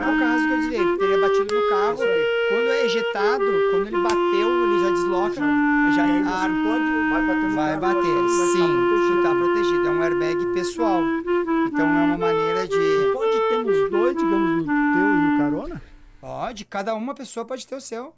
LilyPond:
\new Staff \with { instrumentName = "clarinet" } { \time 4/4 \tempo 4 = 123 dis'4. f'8 g'4 gis'4 | ais'2~ ais'8 gis'8 g'4 | f'2. d'4~ | d'4 dis'2. |
f'1~ | f'2 e'4 f'8 e'8 | d'4 a'4 g'4 a'4 | g'8 f'8 e'4 d'2 | }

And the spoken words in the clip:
O meu caso que eu desviei, teria batido no carro. Quando é ejetado, quando ele bateu, ele já desloca. Já, já e aí você pode, vai bater no vai carro. Bater. Vai bater, sim, tu está protegido. É um airbag é. pessoal. Então é uma maneira de... E pode ter nos dois, digamos, no teu e no carona? Pode, cada uma pessoa pode ter o seu.